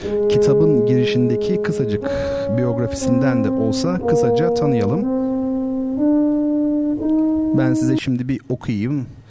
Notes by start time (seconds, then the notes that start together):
0.03 G#3
2.00 C#4
3.00 C4
4.01 A#3
5.00 C4
5.97 D4
7.00 D#4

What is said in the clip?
kitabın girişindeki kısacık biyografisinden de olsa kısaca tanıyalım. Ben size şimdi bir okuyayım.